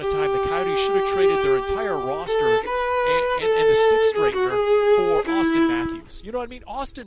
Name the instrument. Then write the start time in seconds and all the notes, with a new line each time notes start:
violin
0.00 G4
2.26 A4
2.65 B4
3.40 A4
4.14 G#4
4.33 F#4
4.50 G#4
5.26 E4